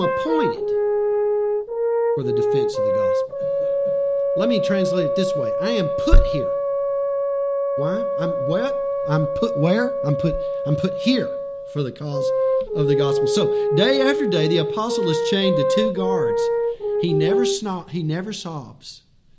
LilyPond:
\new Staff \with { instrumentName = "horn" } { \time 4/4 \tempo 4 = 109 c''8 ais'8 gis'2 ais'4 | gis'4 c''4 cis''2~ | cis''1~ | cis''1~ |
cis''1~ | cis''2 c''4 gis'4~ | gis'2. ais'4 | c''4 ais'4. gis'8 g'4 | }